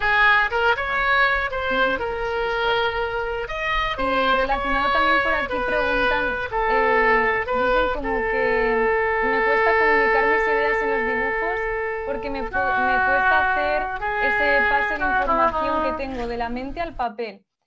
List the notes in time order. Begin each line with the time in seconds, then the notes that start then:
0.00 G#4
0.50 A#4
0.76 C#5
1.50 C5
1.99 A#4
3.48 D#5
3.97 C5
4.50 C#5
5.49 B4
6.51 A4
7.46 B4
8.03 A4
12.51 F#4
14.00 G#4
14.99 F#4
15.26 E4
15.51 D#4